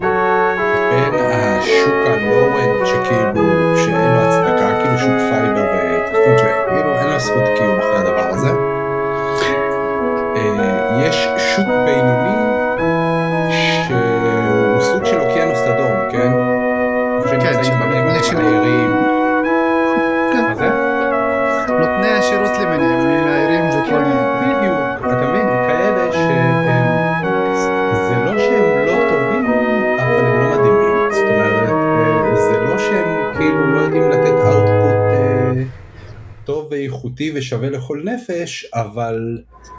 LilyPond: <<
  \new Staff \with { instrumentName = "trumpet" } { \time 4/4 \tempo 4 = 54 cis''4 dis''2 gis''4 | fis''4 e''4 dis''4. cis''8~ | cis''4. fis''2 gis''8~ | gis''8 fis''4 e''4 dis''4 e''8~ |
e''8 fis''4 gis''4 fis''8 e''8 dis''8~ | dis''8 gis''4 fis''4 dis''4 gis''8~ | gis''8 fis''4 e''4 dis''4 cis''8 | dis''8 cis''8 b'4 ais'8 gis'4. | }
  \new Staff \with { instrumentName = "horn" } { \time 4/4 a'8 gis'8 fis'4 b'8. c''16 b'8 cis''8 | dis''4. cis''4 c''4 gis'8~ | gis'4. cis''4 b'4.~ | b'8 ais'8 b'8 cis''4 b'4. |
ais'8 b'2 cis''4 b'8~ | b'4. cis''4 b'4.~ | b'8 ais'4 gis'4 fis'8 gis'4 | ais'4. gis'8 g'4 dis'4 | }
  \new Staff \with { instrumentName = "trombone" } { \time 4/4 fis'8 e'8 dis'8 cis'8 b8 fis'8 gis'8 a'8~ | a'8 gis'4 a'8 fis'8 dis'8 e'16 fis'16 e'8~ | e'2~ e'8 dis'4 e'8 | dis'8 cis'4 fis'2 e'8~ |
e'8 fis'4 e'4 cis'4 fis'8~ | fis'8 e'8 dis'8 cis'4 fis'4 e'8 | dis'8 cis'4 b8 cis'8 dis'8 e'4 | dis'2 cis'8 b4. | }
  \new Staff \with { instrumentName = "tuba" } { \time 4/4 fis4 b8 a8 gis8 fis8 e4 | b8 c'8 cis'8 a8 fis8 gis4 cis8~ | cis8 cis'8 b8 ais4 b4 e8~ | e8 fis8 gis8 ais4 b4 cis'8~ |
cis'8 dis'4 e'4 ais4 b8~ | b8 e'4 ais4 b4 e8~ | e8 fis4 gis8 ais8 b8 ais8 gis8 | g8 dis8 gis4 dis4 gis,4 | }
>>